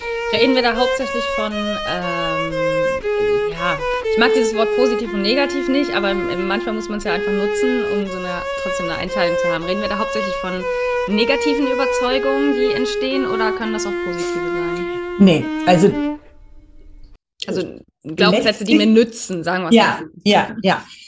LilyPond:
\new Staff \with { instrumentName = "violin" } { \time 4/4 \tempo 4 = 119 ais'4. c''8 cis''4 dis''4 | cis''4 c''4 gis'4 cis''8 b'8 | a'4 gis'4 f'2~ | f'2 gis'2 |
cis''2 c''4 cis''4~ | cis''4 b'4 ais'4 b'4 | gis'2 fis'4 f'4~ | f'2~ f'8 dis'4 d'8 | }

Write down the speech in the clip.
Reden wir da hauptsächlich von, ähm, ja, ich mag dieses Wort positiv und negativ nicht, aber manchmal muss man es ja einfach nutzen, um so eine trotzdem eine Einteilung zu haben. Reden wir da hauptsächlich von negativen Überzeugungen, die entstehen, oder können das auch positive sein? Nee, also also Glaubenssätze, die mir nützen, sagen wir es Ja, ja, ja.